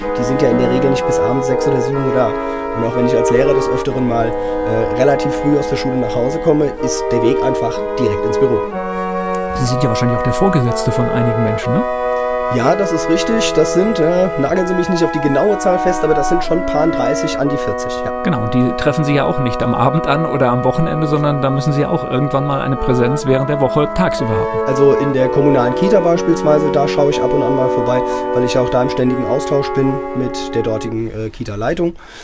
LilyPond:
<<
  \new Staff \with { instrumentName = "flute" } { \time 4/4 \tempo 4 = 62 gis'2 ais'2 | gis'2. ais'4 | b'4 cis''4 dis''4 e''4 | dis''4 e''2 gis''4 |
fis''4 e''4 dis''2~ | dis''1 | e''4 cis''4 b'4 ais'4 | b'2 gis'2 | }
  \new Staff \with { instrumentName = "viola" } { \time 4/4 dis'4 gis'2 g'4 | dis'2. g'4 | gis'4 ais'4 b'2~ | b'1~ |
b'4. ais'8 b'2~ | b'1~ | b'4 a'8 gis'8 fis'2~ | fis'1 | }
  \new Staff \with { instrumentName = "trombone" } { \time 4/4 b2 e'4 dis'8 cis'8 | b2. dis'4~ | dis'4 fis'2~ fis'16 gis'8. | fis'4 gis'2 e'4 |
fis'4 e'4 fis'2~ | fis'1 | e'2 d'4 cis'4 | d'2 cis'2 | }
  \new Staff \with { instrumentName = "bassoon" } { \time 4/4 gis8 fis8 e8 dis8 cis4 dis4 | gis,2. dis4 | gis4 fis4 b4 a4 | b4 e2 e'4 |
dis'4 cis'4 b2~ | b2.~ b8 a8 | gis4 a4 d8 e8 fis4 | b,2 cis2 | }
>>